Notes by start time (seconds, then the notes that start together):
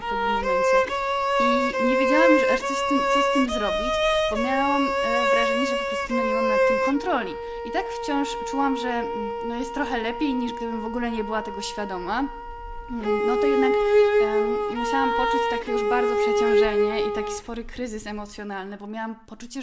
0.00 A#4
0.43 C5
0.88 C#5
1.72 C5
2.60 C#5
3.47 D#5
4.34 C#5
6.09 C5
6.93 A#4
13.03 G#4
14.74 A#4
15.66 G#4